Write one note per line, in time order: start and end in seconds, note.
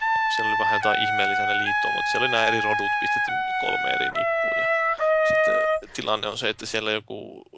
0.00 0.82 A5
0.82 1.64 F#5
1.64 3.27 G#5
3.27 4.11 F#5
4.14 4.97 E5
4.98 5.82 D#5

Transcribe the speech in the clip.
Siellä oli vähän jotain ihmeellisiä ne liittoumat, mutta siellä oli nämä eri rodut pistetty kolme eri nippuun. Sitten tilanne on se, että siellä joku